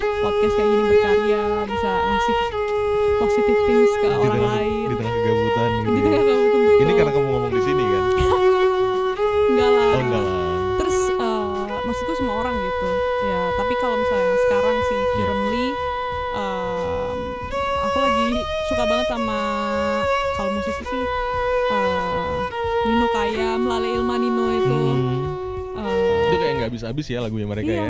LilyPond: \new Staff \with { instrumentName = "violin" } { \time 4/4 \tempo 4 = 72 gis'2 ais'4 gis'4~ | gis'2 ais'4 gis'4~ | gis'4 fis'2 gis'4 | fis'2 b'2~ |
b'1~ | b'4 cis''4 dis''4 cis''4~ | cis''4 b'2 ais'4 | fis'2. ais'4 | }